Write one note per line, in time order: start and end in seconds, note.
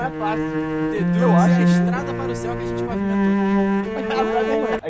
0.00 0.95 D#3
0.98 1.93 F3
1.96 2.89 A#2
2.89 3.84 G3
3.84 4.79 A3